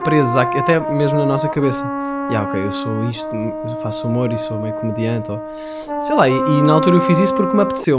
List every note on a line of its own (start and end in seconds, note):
0.00 0.78 F4
0.78 1.56 D#4
1.59 3.14 C#4
3.14 5.86 D#4
5.86 6.25 D4
6.27 7.83 C4